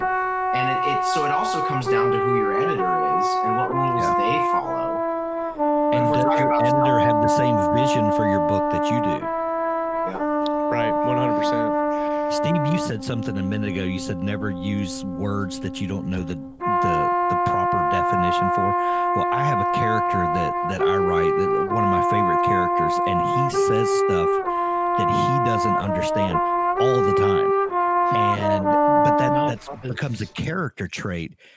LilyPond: \new Staff \with { instrumentName = "trombone" } { \time 4/4 \tempo 4 = 65 fis'2 g'4 fis'4 | f'4 e'4 d'2~ | d'2 e'4 d'4~ | d'2 c'2~ |
c'2 f'2~ | f'2~ f'8 g'4 f'8~ | f'4. g'4 f'4. | dis'8 f'8 g'4 f'8. dis'16 d'4 | }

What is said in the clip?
And it, it so it also comes down to who your editor is and what rules Yeah. they follow. But and if we're does talking your about editor stuff- have the same vision for your book that you do? Yeah. Right 100% Steve, you said something a minute ago. You said never use words that you don't know the the the proper definition for. Well, I have a character that that I write, that one of my favorite characters, and he says stuff that he doesn't understand all the time. And but that Mouth that's becomes a character trait,